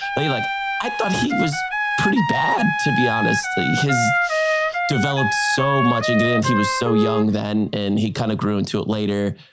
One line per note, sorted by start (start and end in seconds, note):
0.00 0.83 G5
0.83 1.26 G#5
1.30 1.51 F5
1.52 1.70 F#5
1.70 2.13 G#5
2.15 2.57 A#5
2.57 3.43 G#5
3.43 3.86 F#5
3.88 4.29 F5
4.29 4.71 D#5
4.73 4.93 F5
4.93 5.14 F#5
5.16 5.58 G#5
5.58 6.00 C#5
6.00 6.43 D#5
6.43 6.85 C5
6.85 7.28 G#4